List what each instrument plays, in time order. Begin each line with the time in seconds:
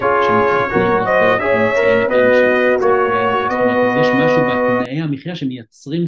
0.00 tuba C#4, trombone F4, horn G#4, trumpet C#5
0.69 tuba F#3, trombone F#4, horn A#4
1.05 horn C5, trumpet D#5
1.38 tuba C#4, trombone G#4, horn C#5, trumpet E5
1.75 trombone A#4
2.07 tuba B3, horn F#4, trombone B4, trumpet D#5
2.79 tuba A#3, trombone F#4, trumpet C#5
3.11 horn C#5
3.30 horn F#4
3.48 tuba B3, horn B4, trumpet D#5